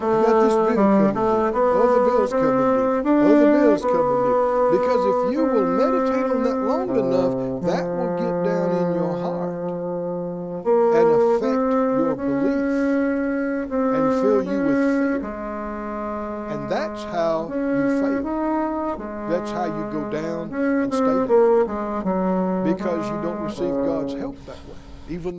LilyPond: \new Staff \with { instrumentName = "bassoon" } { \time 4/4 \tempo 4 = 79 a4 g8 a8 b4 c'4 | d'4 b2 c'4~ | c'4 c4 f2~ | f2 ais4 c'4 |
cis'2 c'4 cis'4 | gis2. cis'4 | dis'4 gis2 cis'8 c'8 | ais8 gis8 fis4 gis4 cis4 | }